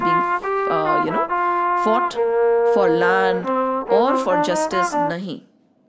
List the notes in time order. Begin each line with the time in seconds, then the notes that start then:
0.00 F4
0.43 G4
0.85 F4
1.09 E4
1.29 F4
2.14 A#3
3.43 C4
3.88 A#3
4.05 C4
4.29 D4
4.49 D#4
4.71 F4
4.91 D4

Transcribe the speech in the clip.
being, uh, you know, fought for land or for justice. Nahi.